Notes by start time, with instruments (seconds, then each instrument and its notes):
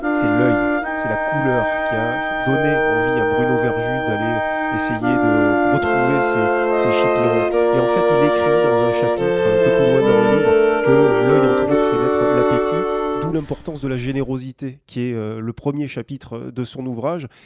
0.00 bassoon D4, horn F4, violin A#4, clarinet F5
0.81 horn D#4, bassoon D#4, clarinet G5
2.50 bassoon D#3
4.19 bassoon D#4
5.01 bassoon D4, horn F4, clarinet F5
5.81 bassoon A3, violin C5
6.68 clarinet D#5
7.51 bassoon A#3, violin A#4, clarinet D5
9.16 bassoon F3, violin A4, clarinet C5
9.57 horn E4
9.99 bassoon G3, horn D4, clarinet A#4
10.41 bassoon A3
10.82 bassoon A#3, violin G4
11.27 bassoon C4
11.65 bassoon D4, violin F#4, clarinet A4